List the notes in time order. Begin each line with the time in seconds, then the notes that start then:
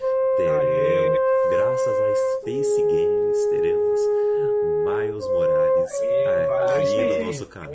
0.00 C5
2.43 G#4
5.19 C5
5.90 C#5